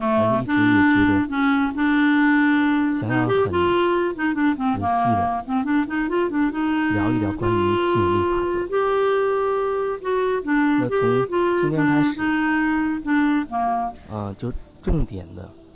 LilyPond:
\new Staff \with { instrumentName = "clarinet" } { \time 4/4 \tempo 4 = 138 a4 d'2 cis'4 | d'2. dis'8 g'8 | f'4. dis'8 d'8 c'8 ais4~ | ais8 c'8 d'8 dis'8 f'8 d'8 dis'4~ |
dis'4 f'2. | g'2. fis'4 | d'4 g'4 f'4 d'4 | dis'2 d'4 ais4 | }